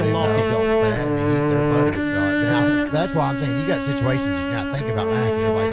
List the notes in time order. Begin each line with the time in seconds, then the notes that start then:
0.00 A3
0.97 D3
1.95 D4
2.87 C#4
4.78 A3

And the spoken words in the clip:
a him, lofty though. goal. But I mean, he, they're buddies. So, but now that's why I'm saying you got situations that you're not thinking about right now because everybody's